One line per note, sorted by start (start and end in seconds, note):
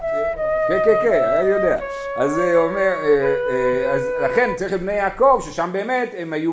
0.00 0.35 E5
0.36 1.07 D#5
1.07 1.42 E5
1.42 1.77 D#5
1.79 3.20 C#5
3.20 4.61 B4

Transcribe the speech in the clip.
כן, כן, כן, אני יודע. אז הוא אומר, אה, אה, אז לכן צריך את בני יעקב, ששם באמת הם היו